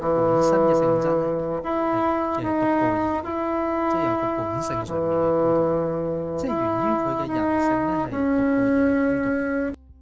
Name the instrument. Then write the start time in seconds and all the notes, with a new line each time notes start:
bassoon
0.00 E3
1.63 E4
2.42 D#4
3.23 E4
4.87 E3
6.46 E4
7.27 D#4
8.10 C#4